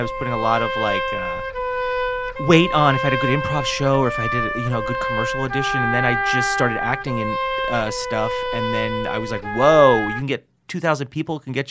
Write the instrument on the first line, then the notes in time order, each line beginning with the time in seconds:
oboe
0.00 C5
1.53 B4
2.35 C5
3.92 D5
4.70 C5
5.49 G4
7.05 C5
7.84 B4
9.42 G#4